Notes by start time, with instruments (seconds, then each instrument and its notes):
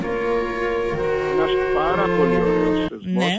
0.00 double bass A#3, cello F4, viola A#4, oboe C#5
0.92 double bass D#3, cello F#4, oboe C5
1.93 double bass F3, cello F4, viola A4
2.44 cello D#4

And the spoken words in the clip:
Ναι, ναι, ναι. Ένας πάρα πολύ ωραίος θεσμός, ναι.